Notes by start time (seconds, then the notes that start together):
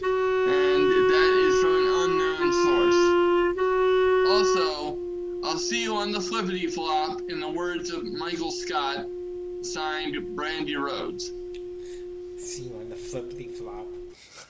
0.00 F#4
2.39 F4
3.54 F#4
4.71 F4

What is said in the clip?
and that is from an unknown source. Also, I'll see you on the flippity flop, in the words of Michael Scott, signed Brandi Rhodes. See you on the flippity flop.